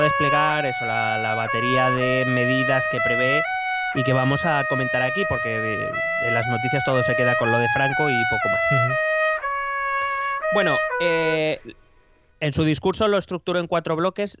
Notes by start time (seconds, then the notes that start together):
0.00 C#5
0.49 F#5
1.47 C#5
1.99 D#5
2.97 E5
3.44 F#5
3.95 D#5
5.92 E5
6.42 F#5
6.92 D#5
7.43 G#5
7.91 F#5
8.41 E5
8.88 D#5
9.41 C#5
10.41 D#5
10.89 B4